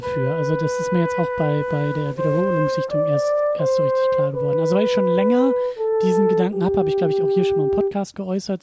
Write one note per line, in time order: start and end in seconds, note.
0.01 2.17 B4
2.17 2.89 C5
2.89 3.58 D5
3.58 4.30 C5
4.33 5.76 B4
5.76 6.48 A4
6.51 7.94 G4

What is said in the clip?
für. Also das ist mir jetzt auch bei bei der Wiederholungssichtung erst erst so richtig klar geworden. Also weil ich schon länger diesen Gedanken habe, habe ich glaube ich auch hier schon mal im Podcast geäußert.